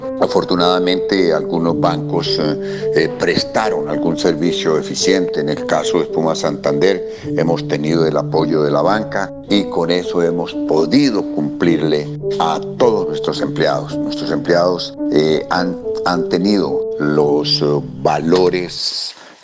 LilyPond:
\new Staff \with { instrumentName = "tuba" } { \time 4/4 \tempo 4 = 108 c'8 b8 a4 g4 d4 | g4 a8 b8 cis'8 a8 d'4 | g4 a4 b8 a8 g4 | a4 d2 d'4 |
cis'4 b4 a4 d'4~ | d'4 d4 g4 a4 | d4 d'4 cis'4 d'8 cis'8 | b8 a8 g4 a4 d4 | }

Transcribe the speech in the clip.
afortunadamente algunos bancos eh, eh, prestaron algún servicio eficiente. En el caso de Espuma Santander hemos tenido el apoyo de la banca y con eso hemos podido cumplirle a todos nuestros empleados. Nuestros empleados han, han, tenido los valores